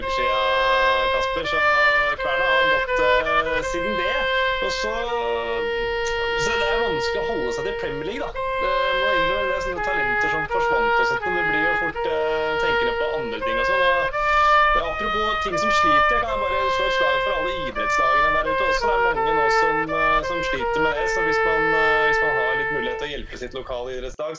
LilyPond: \new Staff \with { instrumentName = "oboe" } { \time 4/4 \tempo 4 = 83 c''2 d''4 c''4 | b'8 d''16 b'16 c''2 ais'4~ | ais'2.~ ais'8 c''8~ | c''4. gis'4 ais'4 gis'8~ |
gis'8 ais'2 c''4 d''8~ | d''8 dis''4 d''4 c''4.~ | c''8 d''4 c''8 ais'8 a'4 d''8 | c''8 ais'8 a'2. | }